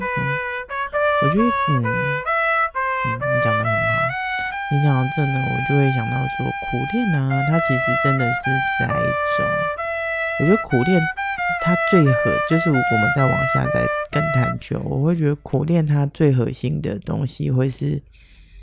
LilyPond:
\new Staff \with { instrumentName = "trumpet" } { \time 4/4 \tempo 4 = 132 b'4. cis''8 d''4 cis''4 | b'4 e''4 c''4 d''4 | e''4 fis''4 g''2~ | g''1 |
f''8 e''4. f''8 g''4 d''8~ | d''4. e''2 fis''8~ | fis''8 g''8 f''8 e''4 d''4 e''8 | f''4 e''4 d''4 e''4 | }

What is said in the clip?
嗯，我觉得，嗯嗯，你讲的很好。你讲到这呢，我就会想到说，苦练呢，它其实真的是在一种，我觉得苦练。它最核就是我们再往下再更探究，我会觉得苦练它最核心的东西会是，